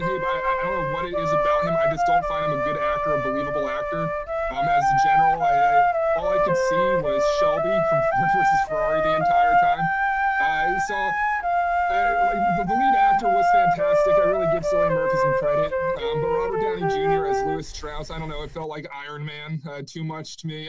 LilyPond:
\new Staff \with { instrumentName = "flute" } { \time 4/4 \tempo 4 = 109 c''2 d''4 e''8 f''8 | d''2.~ d''8. e''16~ | e''16 f''8 g''4 f''4 e''8 d''8 c''16~ | c''8. d''4 e''4 g''4 dis''16~ |
dis''8. f''4 g''2 gis''16~ | gis''8. f''2~ f''16 g''4 | f''4 d''4 e''8 d''8 c''4 | d''8 c''8 ais'4 a'8 g'4. | }